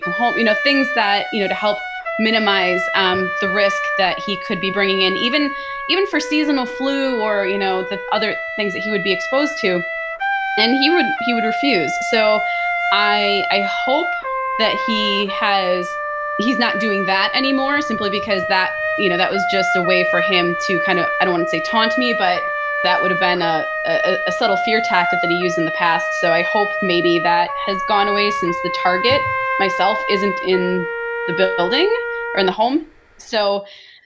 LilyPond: \new Staff \with { instrumentName = "trumpet" } { \time 4/4 \tempo 4 = 59 d''4 fis''4 e''4 d''4 | cis''2 b'2 | e''2 g''4 f''4~ | f''2 c''4 d''4~ |
d''2 dis''4 f''8 dis''8 | d''4 dis''4 d''4 dis''4 | f''4 dis''2 cis''4 | c''2 ais'2 | }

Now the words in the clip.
come home. You know, things that you know to help minimize um, the risk that he could be bringing in, even even for seasonal flu or you know the other things that he would be exposed to. And he would he would refuse. So I I hope that he has he's not doing that anymore simply because that you know that was just a way for him to kind of I don't want to say taunt me, but that would have been a, a, a subtle fear tactic that he used in the past. So I hope maybe that has gone away since the target myself isn't in the building or in the home. So,